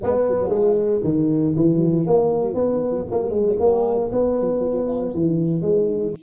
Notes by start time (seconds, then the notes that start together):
0.03 B3
0.49 G#3
1.03 D#3
1.55 E3
2.06 A#3
2.54 B3
3.10 A#3
3.30 G#3
3.59 A#3
4.11 B3
5.14 E3
5.61 G#3